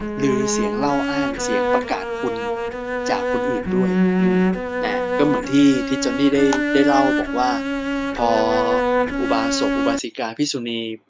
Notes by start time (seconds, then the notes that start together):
0.00 G#3
0.88 C#4
1.37 B3
1.82 A#3
2.72 B3
3.65 F#3
4.54 B3
5.43 C#4
6.36 D4
7.25 C#4
8.17 B3
9.09 C#4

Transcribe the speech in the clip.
ลือเสียงเล่าอ้างเสียงประกาศคุณจากคนอื่นด้วย อืมนะก็เหมือนที่ที่จอนนี่ได้ได้เล่าบอกว่าพออุบาสกอุบาสิกาพิกษุณี